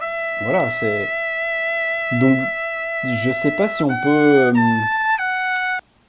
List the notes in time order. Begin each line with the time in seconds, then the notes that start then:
0.00 E5
3.88 F#5
4.54 A5
5.18 F#5